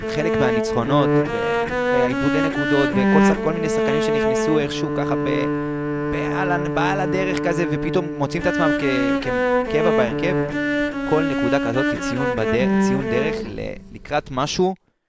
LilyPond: \new Staff \with { instrumentName = "cello" } { \time 4/4 \tempo 4 = 143 a2 d4 ais4 | b4 cis'4 d'4 g4 | a2. d4~ | d1~ |
d1 | d'4 cis'4 b4 a4 | d4 d'4 cis'2 | d'8 cis'8 b8 a8 g4 a4 | }